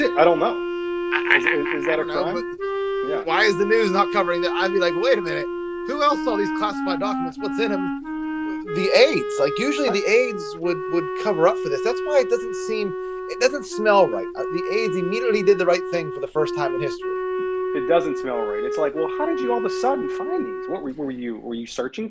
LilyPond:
\new Staff \with { instrumentName = "clarinet" } { \time 4/4 \tempo 4 = 92 f'1 | g'4 f'2.~ | f'4~ f'16 dis'4 cis'8 c'8 cis'8.~ | cis'16 dis'4 gis'2~ gis'8.~ |
gis'16 fis'2.~ fis'8.~ | fis'4 f'4 fis'2~ | fis'4 f'4 fis'2 | gis'4 fis'2. | }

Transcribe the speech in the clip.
it? I don't know. Is, is that a crime? Know, yeah. Why is the news not covering that? I'd be like, wait a minute. Who else saw these classified documents? What's in them? The aides. Like usually the aides would would cover up for this. That's why it doesn't seem it doesn't smell right. Uh, the aides immediately did the right thing for the first time in history it doesn't smell right. It's like, well, how did you all of a sudden find these? What were, were you were you searching